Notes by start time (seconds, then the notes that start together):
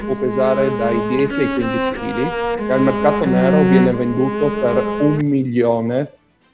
0.00 G#3
1.30 C#4
1.61 C4
1.96 A#3
2.58 G#3
3.24 F#3
3.90 G#3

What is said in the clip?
può pesare dai 10 ai 15 kg che al mercato nero viene venduto per un milione